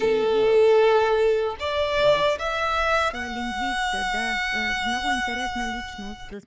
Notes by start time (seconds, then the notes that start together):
0.00 A4
1.59 D5
2.39 E5
3.13 F#5